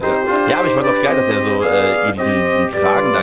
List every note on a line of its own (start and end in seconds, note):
0.00 0.26 C4
0.00 0.26 D#4
0.00 0.55 G4
0.00 0.83 C5
0.26 0.52 D4
0.26 0.53 F4
0.52 0.78 D#4
0.52 1.59 G4
0.52 0.82 C5
0.78 1.05 D4
0.78 1.07 B4
0.78 1.07 D5
1.06 1.60 C4
1.06 1.61 C5
1.06 1.61 D#5
1.59 2.15 B3
1.59 2.13 G#4
1.59 2.16 D5
1.59 2.16 F5
2.16 2.71 C4
2.16 2.96 G4
2.16 2.70 C5
2.16 2.71 D#5
2.72 3.22 G3
2.72 3.22 B4
2.72 3.22 D5
2.96 3.22 F4